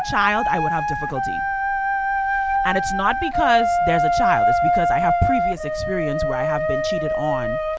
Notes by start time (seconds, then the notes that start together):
0.00 G#5
1.14 G5
3.32 F5
5.56 D#5